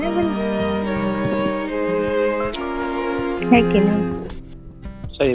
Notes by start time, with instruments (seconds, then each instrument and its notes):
0.00 cello G3, viola A#3, violin A#4 D#5
0.82 viola D#4, violin C#5
1.67 cello G#3, violin G#4 C5
2.53 cello A#3, viola C#4, violin F4 A#4
3.38 cello F3, viola C4, violin G#4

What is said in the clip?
है बोला है कि नहीं? सही